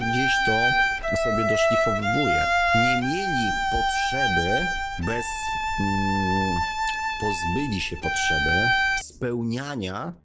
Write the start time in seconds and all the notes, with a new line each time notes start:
0.00 G5
1.03 E5
2.01 F5
3.00 G5
5.02 A5
8.02 G5